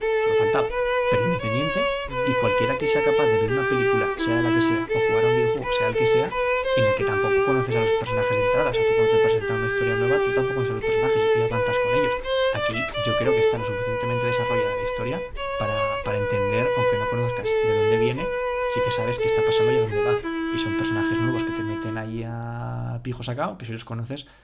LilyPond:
\new Staff \with { instrumentName = "violin" } { \time 4/4 \tempo 4 = 86 a'4 b'4 cis''4 b'4 | a'4 g'4 e'4 a'4 | b'8 a'8 b'8 c''8 g'4 a'8 b'8~ | b'8 a'4 g'2 a'8~ |
a'8 b'4 c''8 d''16 e''16 d''8 a'8 b'8~ | b'2 cis''4 b'4~ | b'4 a'4 b'4. a'8~ | a'8 gis'8 e'2. | }